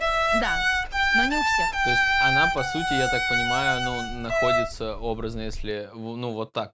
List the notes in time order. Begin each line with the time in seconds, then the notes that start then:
0.00 E5
0.42 F#5
0.91 G5
1.30 A5
1.72 G5
2.56 F#5
4.28 E5